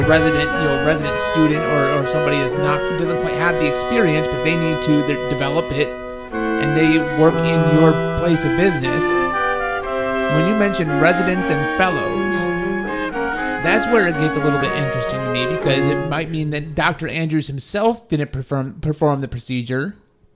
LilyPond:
<<
  \new Staff \with { instrumentName = "clarinet" } { \time 4/4 \tempo 4 = 119 b'4 cis''4 dis''4 e''4 | dis''4 cis''4 dis''2~ | dis''1~ | dis''8 fis''2 e''4.~ |
e''8 g''4 a''4 g''8 f''8 e''8~ | e''4. f''4 g''4 gis''8~ | gis''2 fis''4 f''4 | fis''8 f''8 dis''2 cis''4 | }
  \new Staff \with { instrumentName = "oboe" } { \time 4/4 fis'2 b'4 cis''4 | b'4 ais'4 b'2~ | b'1~ | b'8 c''4 b'2~ b'8~ |
b'4. d''2 c''8~ | c''4. gis'4 cis''4.~ | cis''4. c''8 ais'8 gis'4. | cis''2 c''4 gis'4 | }
  \new Staff \with { instrumentName = "viola" } { \time 4/4 dis'4 cis'4 gis'4 fis'4~ | fis'1~ | fis'1~ | fis'8 e'4. dis'8 g'4.~ |
g'8 e'4 f'4 g'4.~ | g'4. f'8 dis'8 cis'8 dis'8 f'8~ | f'4. dis'8 cis'8 dis'8 f'8 dis'8 | cis'4 ais'4 gis'8 fis'8 f'4 | }
  \new Staff \with { instrumentName = "double bass" } { \time 4/4 b4 ais4 gis4 ais4 | b4 fis4 b2~ | b1~ | b8 a4 b4 e4.~ |
e8 e'4 d'8 c'8 b4 c'8~ | c'4. cis'8 c'8 ais4 gis8 | g8 f8 g8 gis8 ais8 c'8 cis'8 c'8 | ais8 gis8 fis4 gis4 cis4 | }
>>